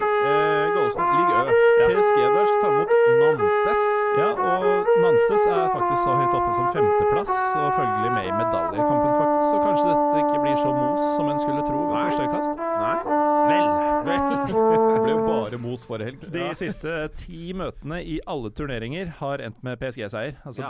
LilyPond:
\new Staff \with { instrumentName = "trombone" } { \time 4/4 \tempo 4 = 124 gis'2 f'4 ais'4 | gis'2 ais'4 gis'4~ | gis'4 fis'8 gis'8 ais'4 gis'8 fis'8 | f'2 gis'4 fis'4~ |
fis'4 e'4 d'2~ | d'1~ | d'2 e'4 d'4~ | d'4 cis'4 a2 | }